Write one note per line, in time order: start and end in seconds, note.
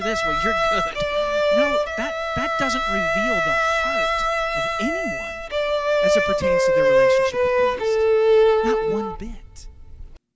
0.00 0.91 E5
0.95 1.86 D5
1.86 5.49 E5
5.51 6.40 D5
6.40 7.31 C5
7.31 7.77 B4
7.79 9.15 A4